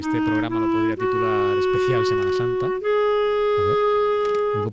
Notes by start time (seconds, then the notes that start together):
0.00 D#4
0.47 E4
0.97 F#4
2.81 G#4